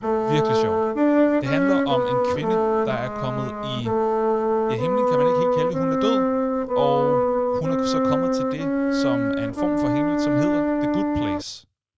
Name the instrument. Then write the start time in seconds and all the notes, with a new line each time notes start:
bassoon
0.02 A3
0.94 D4
1.44 C#4
1.87 B3
2.41 A3
2.86 G#3
3.84 A3
4.77 B3
5.71 C4
6.67 B3
7.62 C4
8.57 C#4
9.55 D4